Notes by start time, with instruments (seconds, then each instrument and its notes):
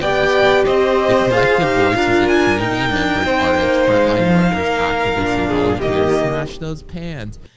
0.00 cello B3, viola G4, violin D5 G5
0.65 cello C4, violin C5 D#5
1.30 cello F4, viola G#4, violin F5
1.61 cello D#4, viola G4
1.94 cello D4, viola F4, violin A#4
2.28 violin G#5
2.59 cello D#4, viola D#4, violin G5
2.90 cello D4
3.24 cello C4, violin C5
3.55 cello A#3
3.88 cello G#3, violin F5
4.19 cello F3
4.51 cello A#3, violin A#4
5.15 cello A#2, viola D4
5.47 violin G#4
5.78 cello D#3, viola A#3, violin G4 D#5